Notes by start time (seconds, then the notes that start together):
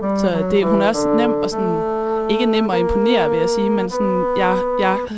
0.00 G3
0.32 F#3
0.60 E3
0.91 D3
1.50 A3
2.70 A#3
3.89 B3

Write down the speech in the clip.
Så det, hun er også nem og sådan, ikke nem at imponere, vil jeg sige, men sådan, jeg, jeg